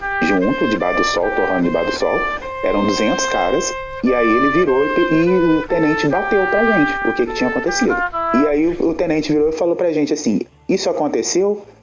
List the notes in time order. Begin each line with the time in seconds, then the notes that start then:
0.00 G4
0.40 C5
0.79 D5
1.22 G4
1.62 C5
1.99 D5
2.40 C5
4.05 D5
4.66 C5
5.26 B4
5.68 A4
6.09 G4
7.26 A4
7.66 G4
7.88 F4
8.12 E4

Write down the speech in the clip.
junto, debaixo do sol, torrando debaixo do sol. Eram 200 caras. E aí ele virou e, e o tenente bateu pra gente o que, que tinha acontecido. E aí o, o, tenente virou e falou pra gente assim: Isso aconteceu